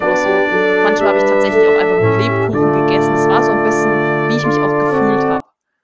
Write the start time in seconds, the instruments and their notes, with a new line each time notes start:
0.00 tuba B3, trombone D4, horn F#4, trumpet D5
0.23 horn G4
0.50 tuba F#3, horn A4
0.99 tuba G3, horn B4, trumpet E5
1.50 tuba A3, horn A4
2.00 tuba A2, trombone C#4
2.27 horn G4
2.52 tuba D3, trombone A3, horn F4, trumpet D5
4.41 tuba D4, trombone F4, horn A4
4.89 tuba C4, trombone F#4